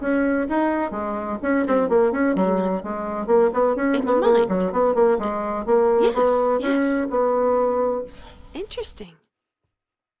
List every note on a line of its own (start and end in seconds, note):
0.00 0.47 C#4
0.49 0.91 D#4
0.91 1.38 G#3
1.42 1.66 C#4
1.67 1.89 C4
1.89 2.12 A#3
2.12 2.35 C#4
2.35 2.83 F#3
2.83 3.26 G#3
3.26 3.50 A#3
3.53 3.76 B3
3.76 3.99 C#4
4.06 4.22 B3
4.22 4.46 A#3
4.48 4.72 F#3
4.72 4.94 B3
4.94 5.18 A#3
5.18 5.65 G#3
5.66 6.13 A#3
6.14 6.60 B3
6.60 7.08 C#4
7.10 8.04 B3